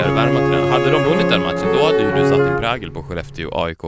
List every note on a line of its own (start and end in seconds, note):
0.00 1.04 C#3
0.00 1.07 F4
0.00 1.86 G#4
0.00 1.58 C#5
1.07 1.59 F3
1.07 2.63 C#4
1.60 2.10 F#3
1.60 2.13 A4
1.87 2.38 F#4
2.10 2.62 C#3
2.10 2.65 G#4
2.38 2.64 F4